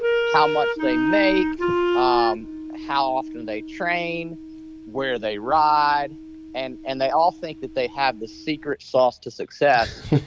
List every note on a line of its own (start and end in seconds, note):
0.00 0.76 A#4
0.76 1.54 D#4
1.58 2.35 F4
2.35 8.73 D#4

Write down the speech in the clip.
how much they make, um, how often they train, where they ride, and and they all think that they have the secret sauce to success,